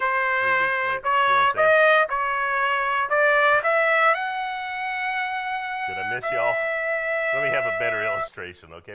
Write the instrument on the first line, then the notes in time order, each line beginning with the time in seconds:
trumpet
0.00 C5
1.03 C#5
1.56 D#5
2.09 C#5
3.09 D5
3.63 E5
4.14 F#5
6.22 E5